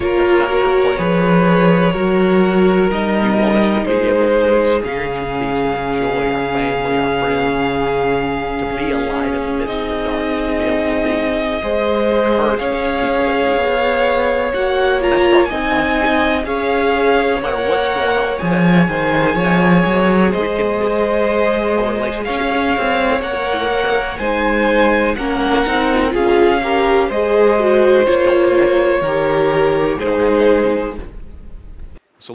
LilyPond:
<<
  \new Staff \with { instrumentName = "violin" } { \time 4/4 \tempo 4 = 62 cis''2. dis''4 | c''4 f''2.~ | f''2 dis''2~ | dis''4 f''2 fis''8 ais''8 |
gis''4 f''4 fis''4 gis''4~ | gis''4 dis''2 f''4 | fis''4 gis''4 fis''4 f''4 | dis''4 cis''2 c''4 | }
  \new Staff \with { instrumentName = "violin" } { \time 4/4 ais'4 b'4 ais'2 | gis'1~ | gis'1 | c''4 cis''2. |
dis''4 cis''2~ cis''8 c''8 | cis''4 c''2 cis''4~ | cis''4 c''4 ais'4 gis'8 ais'8 | c''2 ais'4 gis'4 | }
  \new Staff \with { instrumentName = "viola" } { \time 4/4 f'8 fis'8 gis'4 fis'4 dis'4~ | dis'4 cis'2.~ | cis'2 dis'2 | gis'2. fis'8 f'8 |
dis'4 gis'4 ais'4 gis'4~ | gis'1 | ais'4 dis'4 cis'8 dis'8 f'8 g'8 | gis'8 fis'8 f'4 g'4 dis'4 | }
  \new Staff \with { instrumentName = "cello" } { \time 4/4 ais4 f4 fis4 g4 | gis4 cis2.~ | cis4 cis'4 c'2 | gis4 cis'4 b4 ais4 |
c'4 cis'4 ais4 f8 dis8 | f8 fis8 gis2 cis'8 c'8 | ais4 gis4 ais8 c'8 cis'4 | gis4 ais4 dis4 gis4 | }
>>